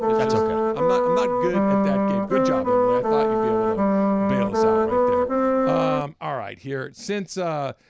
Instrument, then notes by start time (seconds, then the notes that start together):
bassoon
0.00 A3
0.75 B3
1.52 G3
2.29 C4
2.63 B3
3.02 A3
3.75 G3
4.51 A3
4.88 B3
5.28 C4